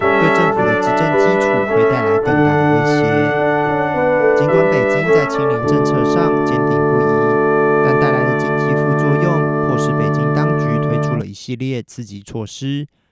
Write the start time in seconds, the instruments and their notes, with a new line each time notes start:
0.00 tuba G3, trombone C#4, horn A4, trumpet E5
0.55 tuba F#3, trombone D4, trumpet D5
0.85 trumpet E5
1.10 tuba G3, horn B4
1.67 tuba A3, trombone C#4, horn A4
2.21 tuba D3, trombone D4, trumpet F#5
3.38 tuba D4
3.66 tuba C#4
3.94 tuba B3, horn B4
4.19 tuba A3
4.47 tuba G3, trumpet E5
5.04 tuba A3, trombone C#4, horn A4
5.33 trumpet D5
5.61 tuba D3, trombone A3, horn F#4